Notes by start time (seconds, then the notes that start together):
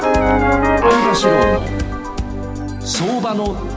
0.00 C4 D#4 G#4 G#5
0.21 F#5
0.40 C#4 F5
0.61 D#4 D#5
0.80 A#3 F4 A#4 C#5
1.01 G4
1.20 G#3 G#4 C5 D#5